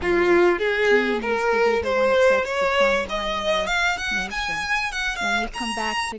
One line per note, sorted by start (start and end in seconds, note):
0.01 0.58 F4
0.58 1.19 G#4
1.21 1.83 A#4
1.83 2.44 C5
2.44 3.06 C#5
3.09 3.67 D#5
3.67 3.97 F5
3.97 4.28 F#5
4.30 4.91 G#5
4.91 5.15 F#5
5.15 5.46 F5
5.53 6.12 A#5